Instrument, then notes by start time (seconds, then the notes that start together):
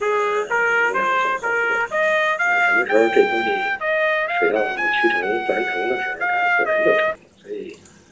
trumpet
0.00 G#4
0.49 A#4
0.93 C5
1.42 A#4
1.90 D#5
2.38 F5
2.87 G5
3.79 D#5
4.27 F5
4.54 F#5
4.77 G#5
5.22 F#5
6.19 F5
6.65 D#5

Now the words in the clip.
能量损耗的过程，就是什么时候这东西水到渠成、自然成的时候，它自然就成了，所以